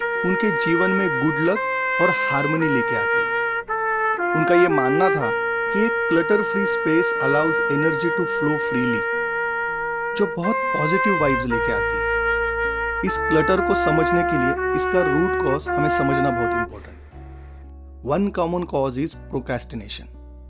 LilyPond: \new Staff \with { instrumentName = "trumpet" } { \time 4/4 \tempo 4 = 115 ais'2. c''4~ | c''4 ais'2 a'4 | f'4 g'4 ais'2~ | ais'1~ |
ais'1 | c''2 ais'2~ | ais'4 a'4 f'2 | fis'2 f'2 | }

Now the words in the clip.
उनके जीवन में गुड लक और हारमोनी लेके आती है। उनका यह मानना था कि एक clutter free space allows energy to flow freely जो बहुत पॉजिटिव वाइब्स लेके आती है। इस क्लटर को समझने के लिए इसका रूट कॉज हमें समझना बहुत important one common cause is procrastination